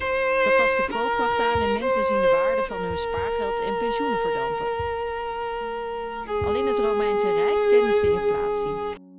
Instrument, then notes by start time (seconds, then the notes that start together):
violin
0.00 C5
0.90 A#4
1.80 C5
2.68 A#4
6.26 G#4